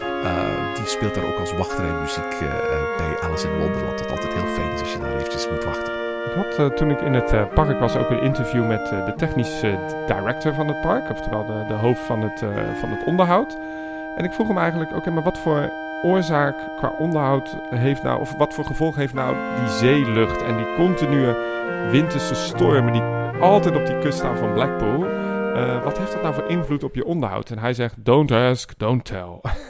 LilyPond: <<
  \new Staff \with { instrumentName = "clarinet" } { \time 4/4 \tempo 4 = 72 cis''4 dis''4 f''2 | dis''2 d''2 | ais'4 dis''4 f''4 g''4~ | g''2. gis''4 |
g''1~ | g''2. f''4 | dis''4 d''4 c''4 ais'4 | c''4 gis'4 ais'4 c''4 | }
  \new Staff \with { instrumentName = "trumpet" } { \time 4/4 gis'2 cis''2~ | cis''4 c''4 ais'2 | f'4 g'4 ais'2~ | ais'1~ |
ais'1~ | ais'2. c''4~ | c''4. ais'4 a'8 f'4 | g'4 f'4 dis'2 | }
  \new Staff \with { instrumentName = "horn" } { \time 4/4 f'4 gis'2 ais'4~ | ais'4 f'2. | d'4 dis'4. d'8 dis'4~ | dis'2. f'4 |
dis'1~ | dis'2. c'4 | f'2~ f'8 dis'8 d'4 | c'2 ais4 gis4 | }
  \new Staff \with { instrumentName = "double bass" } { \time 4/4 cis'4 c'4 cis'8 c'8 ais8 gis8 | g4 a4 ais2~ | ais8 gis8 g8 dis8 ais4 dis4~ | dis2 dis'4 d'4 |
dis'1~ | dis'2. a4~ | a4 ais4 f4 ais,4 | e4 f4 g4 gis4 | }
>>